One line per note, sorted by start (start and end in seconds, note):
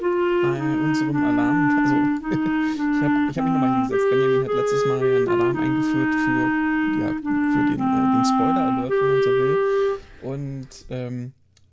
0.00 0.56 F4
0.56 1.11 D#4
1.11 2.20 D4
2.20 2.75 D#4
2.75 3.31 D4
3.35 3.89 C4
3.89 4.45 G4
4.45 4.99 G#4
4.99 5.26 G4
5.26 5.53 F4
5.53 7.20 D#4
7.22 7.76 D4
7.76 8.87 C4
8.87 9.98 G4